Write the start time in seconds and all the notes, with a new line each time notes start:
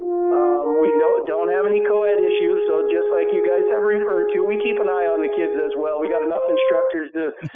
0.00 F4
0.61 A#4
1.25 G#4
6.00 A#4
6.32 C5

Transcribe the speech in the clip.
Um, we no, don't have any co-ed issues, so just like you guys have referred to, we keep an eye on the kids as well. We got enough instructors to,